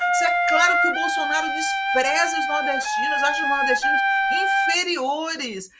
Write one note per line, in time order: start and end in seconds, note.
0.00 0.93 F5
0.93 2.83 G5
2.84 3.79 G#5
3.81 4.74 G5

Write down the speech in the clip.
Isso é claro que o Bolsonaro despreza os nordestinos, acha os nordestinos inferiores.